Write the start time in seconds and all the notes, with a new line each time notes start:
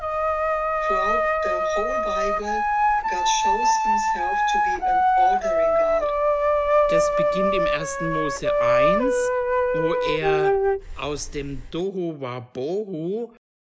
0.00 D#5
2.41 G#5
3.02 A5
4.17 G#5
4.79 F#5
5.41 E5
6.00 D5
7.78 C#5
8.43 D5
8.99 B4
10.21 G4